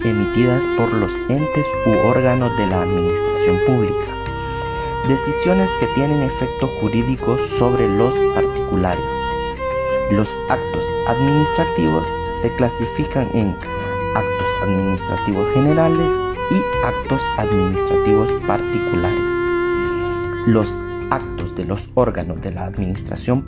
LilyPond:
\new Staff \with { instrumentName = "violin" } { \time 4/4 \tempo 4 = 88 f'2 c''4. ais'8 | gis'2 ais'2~ | ais'2~ ais'8 gis'8 g'4~ | g'4 ais'4 c''4 ais'4~ |
ais'1 | b'2 ais'8 gis'8 fis'4 | b'4 ais'8 gis'8 g'4 f'4~ | f'1 | }